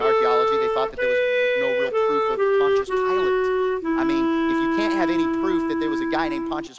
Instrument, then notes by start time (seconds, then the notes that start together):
clarinet
0.00 A4
0.97 B4
1.91 A4
2.36 G4
2.87 F#4
3.81 E4